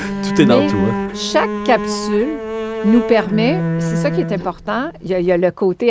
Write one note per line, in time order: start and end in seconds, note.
0.00 1.09 G3
1.11 2.20 G#3
2.20 3.29 A3
3.30 4.39 E3